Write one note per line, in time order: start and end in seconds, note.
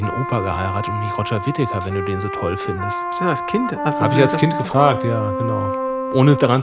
0.01 1.89 F4
1.89 2.79 G4
2.79 3.73 F4
3.73 4.67 D4
4.73 6.55 C4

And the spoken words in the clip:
einen Opa geheiratet und nicht Roger Whittaker, wenn du den so toll findest? Das als Kind. Also Habe ich als Kind gefragt, ja, genau. Ohne daran